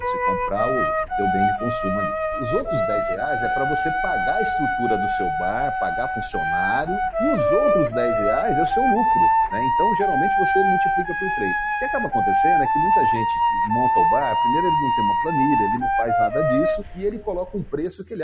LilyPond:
\new Staff \with { instrumentName = "flute" } { \time 4/4 \tempo 4 = 114 b'4 dis''4 fis''4 dis''4~ | dis''4 e''4 fis''2~ | fis''1 | g''4 fis''8 e''8 d''4 e''4 |
fis''8 g''8 a''4 ais''4 g''4~ | g''4 gis''2 g''4 | a''4 ais''4 a''4 ais''4~ | ais''4 a''4 g''8 f''8 dis''4 | }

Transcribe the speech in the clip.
Você comprar o teu bem de consumo ali. Os outros 10 reais é para você pagar a estrutura do seu bar, pagar funcionário, e os outros 10 reais é o seu lucro, né? Então, geralmente, você multiplica por 3. O que acaba acontecendo é que muita gente que monta o bar, primeiro ele não tem uma planilha, ele não faz nada disso, e ele coloca um preço que ele